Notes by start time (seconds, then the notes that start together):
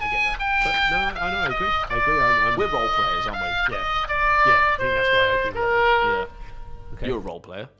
0.00 G#5
0.39 G5
1.15 F5
1.49 D#5
1.89 D5
2.58 D#5
3.32 F5
3.71 D#5
4.08 D5
4.78 C5
5.54 A#4